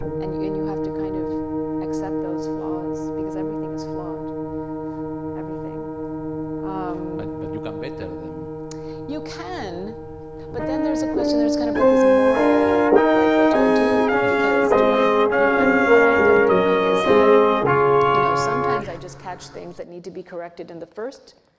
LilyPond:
<<
  \new Staff \with { instrumentName = "trumpet" } { \time 4/4 \tempo 4 = 102 g''1~ | g''1~ | g''1~ | g''1~ |
g''1 | gis''2 g''4 gis''4 | f''4 dis''4 f''2 | dis''2 cis''2 | }
  \new Staff \with { instrumentName = "horn" } { \time 4/4 ais'1~ | ais'1~ | ais'1~ | ais'1~ |
ais'1 | c''4 ais'2 gis'4~ | gis'2. ais'4~ | ais'4 gis'2. | }
  \new Staff \with { instrumentName = "trombone" } { \time 4/4 dis'1~ | dis'1~ | dis'1~ | dis'1~ |
dis'1~ | dis'4 f'4 dis'2 | cis'4 c'4 cis'2~ | cis'4 c'4 f'2 | }
  \new Staff \with { instrumentName = "tuba" } { \time 4/4 dis1~ | dis1~ | dis1~ | dis1~ |
dis2 dis'4 d'4 | c'4 d'4 dis'4 c'4 | cis'4 gis4 cis'8 c'8 ais8 gis8 | fis4 gis4 cis2 | }
>>